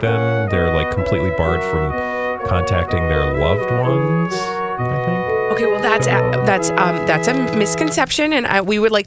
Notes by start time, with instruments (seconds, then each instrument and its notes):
0.00 tuba A#3, trombone C#4, horn C#5, trumpet F#5
0.47 tuba B3, trombone F#4, horn B4, trumpet D#5
0.97 tuba C#4, trombone E4, trumpet E5
1.44 tuba F#3, trombone F#4, horn A#4
1.89 tuba B3, horn B4, trumpet D#5
2.38 tuba A#3, trumpet C#5, horn C#5
2.87 tuba B3, horn B4, trumpet D#5
3.10 tuba A#3
3.34 tuba G#3, trombone E4, trumpet E5
3.57 tuba F#3, trombone F#4, trumpet D#5
3.82 tuba E3, trombone G#4, trumpet C#5
4.29 tuba F#3, trombone F#4, horn A#4
4.77 tuba B2, horn B4, trumpet D#5
5.26 tuba A3
5.61 tuba G#3, trombone G#4
6.08 tuba B3, trombone A4
6.35 trombone F#4
6.55 tuba E3, trombone G#4, trumpet E5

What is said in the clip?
them. They're like completely barred from contacting their loved ones. I think. Okay, well that's So- that's um that's a misconception, and I, we would like